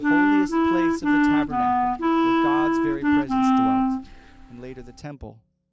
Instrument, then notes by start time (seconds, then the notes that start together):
clarinet
0.00 D4
0.48 E4
1.01 D4
1.47 B3
1.98 E4
2.99 D4
3.26 C4